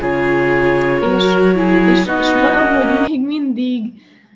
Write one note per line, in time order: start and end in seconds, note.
0.00 1.04 C#3
0.00 1.04 F4
0.00 1.01 G#4
0.00 2.07 C#5
1.01 2.05 F#3
1.01 1.55 F#4
1.01 1.52 A#4
1.55 2.05 E4
1.55 2.06 G#4
2.05 2.56 B3
2.05 2.57 D#4
2.05 3.08 F#4
2.05 3.08 D#5
2.58 3.08 A#3
2.58 3.08 C#4